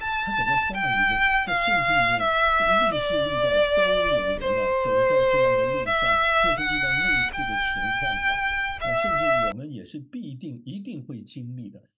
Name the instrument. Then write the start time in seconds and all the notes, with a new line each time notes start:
violin
0.00 A5
0.74 G5
1.47 F5
2.19 E5
2.91 D5
4.40 C5
5.86 E5
6.57 F#5
7.32 G5
8.81 E5